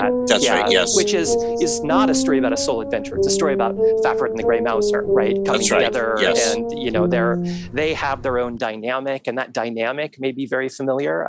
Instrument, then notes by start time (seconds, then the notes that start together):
tuba
0.00 B3
0.63 A#3
0.92 G#3
1.26 A#3
1.89 C4
2.49 C#4
3.15 G3
3.76 A3
4.42 A#3
4.71 G#3
5.06 G3
5.69 G#3
6.27 A#3
6.94 F3